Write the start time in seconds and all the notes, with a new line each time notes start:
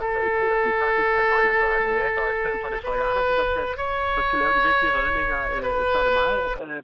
0.00 A4
2.83 B4
3.76 C#5
5.62 B4